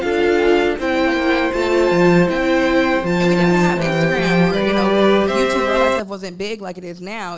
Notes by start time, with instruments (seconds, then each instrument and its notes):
0.00 cello D4, viola F4, violin A4 F5
0.78 cello C4, viola E4, violin C5 G5
1.12 cello A#3
1.52 cello A3, viola F4, violin A5
1.90 cello F3
2.27 cello C4, viola E4, violin G5
3.03 cello F3, viola F4, violin A5
3.75 cello E3, viola G4, violin G5
4.17 cello F3
4.51 cello G3, violin B4 D5
5.27 cello C4, violin C5 E5